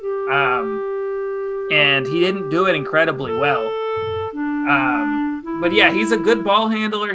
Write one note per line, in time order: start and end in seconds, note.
0.00 3.25 G4
3.25 4.33 A4
4.33 5.42 D4
5.42 6.50 E4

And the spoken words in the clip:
Um, and he didn't do it incredibly well. Um, but yeah, he's a good ball handler.